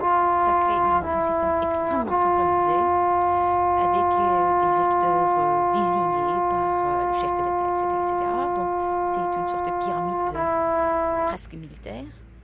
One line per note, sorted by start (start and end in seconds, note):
0.00 1.02 F4
1.02 2.05 E4
2.07 10.34 F4
10.34 11.36 E4